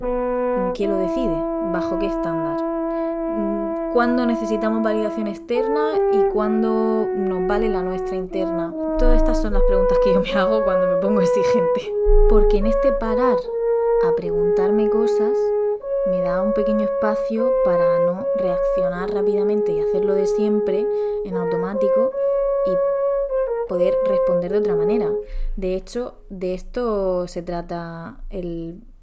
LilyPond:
\new Staff \with { instrumentName = "horn" } { \time 4/4 \tempo 4 = 76 b4 e'2.~ | e'2. a'8 g'8 | fis'2~ fis'8 e'8 dis'4 | b'4 cis''4 b'4 gis'4 |
cis''8 b'8 ais'4 gis'2 | cis''2 c''4 cis''4 | gis'2. ais'8 c''8 | cis''4. c''16 ais'16 c''4 gis'4 | }